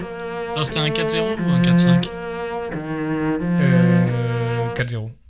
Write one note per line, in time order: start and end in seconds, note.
0.00 0.68 A#3
0.69 1.37 A3
1.38 2.03 F3
2.03 2.71 A#3
2.74 3.40 D#3
3.40 4.08 F3
4.09 4.77 A#3